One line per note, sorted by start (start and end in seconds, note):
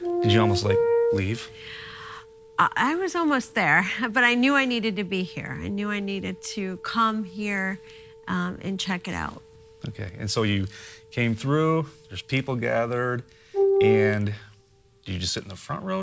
0.00 0.64 F4
0.64 1.26 A#4
1.26 13.51 A4
13.54 14.18 G4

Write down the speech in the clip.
Did you almost like leave? I- I was almost there, but I knew I needed to be here. I knew I needed to come here um, and check it out. Okay, and so you came through, there's people gathered, and did you just sit in the front row?